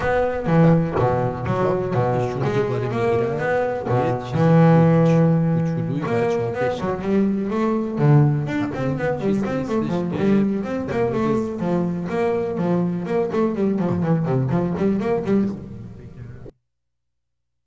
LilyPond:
\new Staff \with { instrumentName = "double bass" } { \time 4/4 \tempo 4 = 124 b4 e4 b,4 fis4 | b,4 gis4 ais4 b4 | b,4 e2.~ | e8 ais4 b8 fis8 g4 a8~ |
a8 d4 d'8 c'8 b8 g8 c'8 | a8 f8 g4 c'8 ais8 a4 | f4 ais4 f4 ais8 a8 | g8 f8 e8 c8 f8 g8 ais8 g8 | }